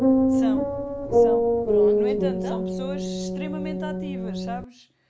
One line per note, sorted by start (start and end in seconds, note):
0.00 0.54 C4
0.54 1.09 C#4
1.11 1.66 A#3
1.66 2.18 G#3
2.18 4.63 F#3